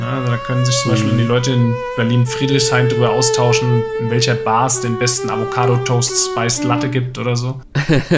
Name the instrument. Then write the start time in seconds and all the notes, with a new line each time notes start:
violin
0.00 C#5
1.36 B4
2.25 A4
4.73 F#4
5.16 G4
6.08 F#4
6.55 D4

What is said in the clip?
Ja, also da können sich zum Beispiel mhm. die Leute in Berlin-Friedrichshain darüber austauschen, in welcher Bar es den besten Avocado-Toast Spiced Latte gibt oder so.